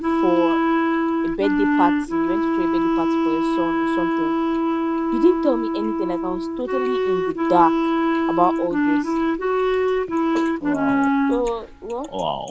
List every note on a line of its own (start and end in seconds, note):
0.00 1.36 E4
1.37 2.05 D4
2.08 6.64 E4
6.64 7.33 F#4
7.35 8.70 E4
8.70 9.03 D4
9.03 9.37 E4
9.38 10.06 F#4
10.07 10.58 E4
10.61 10.74 D4
10.74 11.42 C#4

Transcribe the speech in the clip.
for a birthday party. You went to throw a birthday party for your son or something. You didn't tell me anything. Like I was totally in the dark about all this. Wow. So well, Wow.